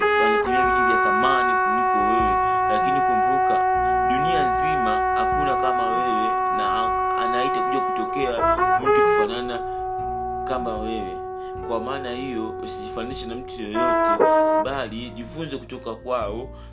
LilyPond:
\new Staff \with { instrumentName = "trombone" } { \time 4/4 \tempo 4 = 131 gis'4 fis'2.~ | fis'1~ | fis'1~ | fis'1~ |
fis'2~ fis'16 e'8 fis'8 gis'8.~ | gis'16 fis'2.~ fis'8.~ | fis'1~ | fis'2 e'4 dis'4 | }